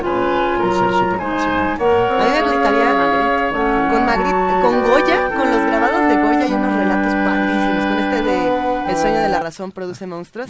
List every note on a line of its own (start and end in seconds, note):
0.00 0.61 C#3
0.00 1.18 F4
0.00 0.58 B4
0.00 0.61 G#5
0.58 1.20 F#3
0.58 1.17 A#4
0.58 1.18 A#5
1.18 1.77 G#3
1.18 1.79 D#4
1.18 1.77 C5
1.18 1.77 G#5
1.77 2.07 A#3
1.77 2.35 A#4
1.77 4.70 C#5
1.77 2.34 F#5
2.07 2.36 C4
2.34 3.52 C#4
2.34 3.53 G#4
2.34 3.52 F5
3.52 3.82 A3
3.52 4.12 C#4
3.52 4.13 F#5
3.87 4.14 G#3
4.12 4.72 F#3
4.12 5.30 F#4
4.12 4.71 A5
4.70 5.31 B3
4.70 5.29 D5
4.70 5.89 G5
5.29 5.91 C#4
5.29 5.89 E4
5.29 6.47 A4
5.90 6.46 D4
5.90 9.42 D4
5.90 6.49 F#5
6.46 8.22 G3
6.46 9.41 B4
6.46 8.25 G5
8.22 8.81 B3
8.22 8.84 F#5
8.84 9.42 E3
8.84 9.42 G5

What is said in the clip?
Eh, puede ser súper apasionante. ¿eh? A mí me gustaría... con Magritte, por ejemplo. Con Magritte, Muy con Goya, con los grabados de Goya hay unos relatos padrísimos. Con este de El sueño de la razón produce monstruos.